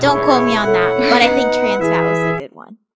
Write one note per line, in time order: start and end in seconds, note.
0.00 0.30 C#4
0.00 1.20 E4
0.00 0.59 G#4
0.00 0.62 C#5
0.30 0.60 B3
0.62 1.21 A3
0.62 1.21 C#5
0.62 1.80 F#5
1.20 1.78 B3
1.20 1.80 D#4
1.20 2.39 B4
1.78 2.38 E3
1.78 2.40 G#4
1.78 2.39 E5